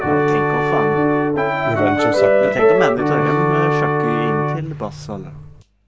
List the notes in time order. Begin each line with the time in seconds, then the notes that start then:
0.00 D3 F#4 A4 D5
0.95 D4
1.35 C#4 E4 G5
1.54 E5
1.75 D4 F#4 F#5
1.95 A4 D5
2.13 G3 B4 E5
2.58 A3 A4 C#5
2.78 G4
2.96 D3 F#4 A4 D5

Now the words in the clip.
Ja, tänk om fan. Revenge of Sucky. Jag tänk om Andy tar hem eh, Chucky in till dem.